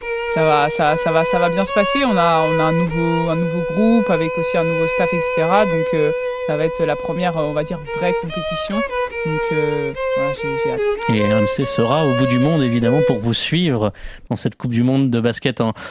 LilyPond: \new Staff \with { instrumentName = "violin" } { \time 4/4 \tempo 4 = 145 ais'2 b'2 | cis''4 b'2 ais'4 | b'1~ | b'1~ |
b'2. ais'4 | dis''4 cis''8 b'8 ais'2 | c''4 ais'4 gis'8 ais'8 c''4 | cis''2. b'4 | }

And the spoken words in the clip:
ça va ça, ça va ça va bien se passer. On a on a un nouveau un nouveau groupe avec aussi un nouveau staff etc. Donc ça va être la première on va dire vraie compétition. Donc euh, voilà, j'ai j'ai hâte. Et RMC sera au bout du monde, évidemment, pour vous suivre dans cette Coupe du Monde de basket en,